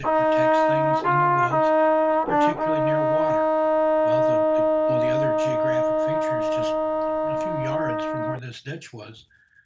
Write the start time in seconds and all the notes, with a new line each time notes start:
0.05 D#4
1.04 F4
1.50 D#4
2.29 D4
2.58 D#4